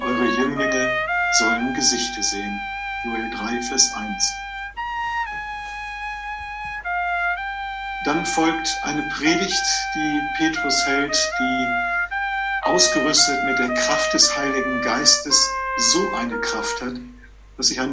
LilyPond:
\new Staff \with { instrumentName = "trumpet" } { \time 4/4 \tempo 4 = 114 cis''4 dis''4 f''4 g''4~ | g''1~ | g''4 ais''4 gis''2~ | gis''4 f''4 g''2~ |
g''4. f''8 g''2 | f''4 dis''8 f''4. g''4 | dis''4 f''4 dis''4 d''4~ | d''4 c''2 ais'4 | }